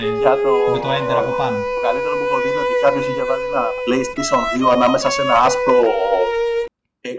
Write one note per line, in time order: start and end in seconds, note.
0.00 0.82 G#4
0.82 4.16 B4
4.16 4.58 E5
4.60 5.00 D#5
5.00 5.42 C#5
5.42 5.84 B4
5.84 6.67 A#4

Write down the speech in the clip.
ε, για το, με το enter από πάνω. Το καλύτερο που έχω δει είναι ότι κάποιος είχε βάλει ένα PlayStation 2 ανάμεσα σε ένα άσπρο. Ε,